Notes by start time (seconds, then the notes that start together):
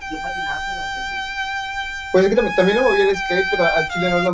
0.00 G5
2.35 G#5
3.13 G5
3.89 F5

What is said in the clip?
Yo patinaba, pero hacía trucos. Pues es que también, también lo movía el skate, pero al chile no es lo